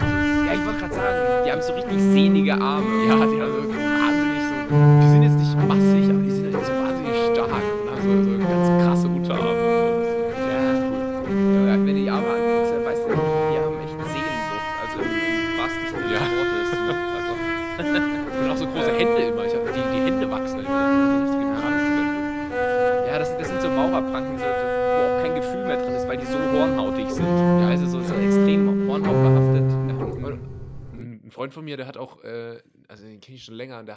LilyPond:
\new Staff \with { instrumentName = "double bass" } { \time 4/4 \tempo 4 = 64 d'4 b4 g4 a4 | d'4 d4 g4 c'8 ais8 | gis8 g8 f4 ais4 c'4 | g4 ais4 dis4 dis'4 |
e'4 f'4. e'8 d'8 c'8 | ais4 c'4 cis'4 d'4 | b4 c'4 b2 | c'4 f4 g4 c4 | }